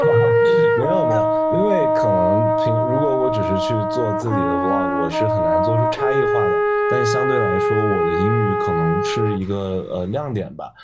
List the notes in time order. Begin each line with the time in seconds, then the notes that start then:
0.00 A#4
0.81 D#4
4.29 C#4
5.10 D#4
5.98 G#4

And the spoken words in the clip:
没有没有，因为可能平如果我只是去做自己的 vlog，我是很难做出差异化的。但相对来说，我的英语可能是一个呃亮点吧。